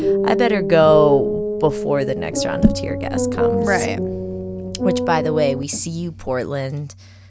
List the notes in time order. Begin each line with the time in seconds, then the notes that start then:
0.00 G3
0.84 G#3
2.33 C#4
3.13 B3
3.35 A#3
3.95 F#3
4.79 B3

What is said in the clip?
I better go before the next round of tear gas comes. Right. Which, by the way, we see you, Portland.